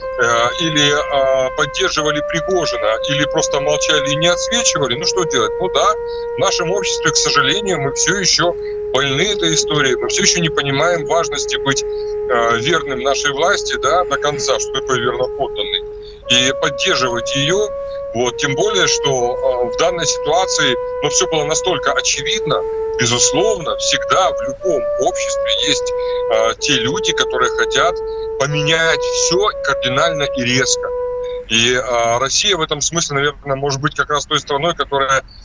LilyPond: \new Staff \with { instrumentName = "horn" } { \time 4/4 \tempo 4 = 61 c''2 d''4 c''4~ | c''4 ais'2.~ | ais'8 gis'2.~ gis'8~ | gis'1~ |
gis'8 cis''2 ais'4 b'8~ | b'2~ b'8 a'4 b'8 | cis''4 d''8 cis''8 b'4 a'4~ | a'4 b'4 cis''4 b'4 | }